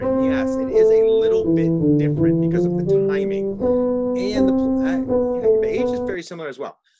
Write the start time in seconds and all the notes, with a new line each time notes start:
0.00 C4
0.72 A3
1.44 E3
1.79 D3
2.17 E3
2.52 F3
2.86 G3
3.60 B3
4.34 C4
5.08 B3
5.42 A3
5.76 B3